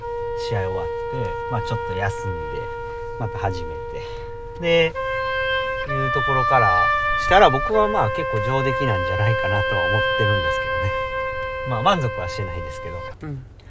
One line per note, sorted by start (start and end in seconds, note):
0.00 4.92 A#4
4.94 5.87 C5
5.87 7.72 D5
7.72 13.11 C5